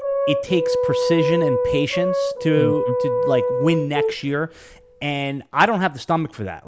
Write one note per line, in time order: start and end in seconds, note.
0.00 0.44 C#5
0.47 1.90 B4
1.90 2.34 C#5
2.35 3.91 B4
3.92 4.14 A4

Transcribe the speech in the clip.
it takes precision and patience to mm-hmm. to like win next year and I don't have the stomach for that.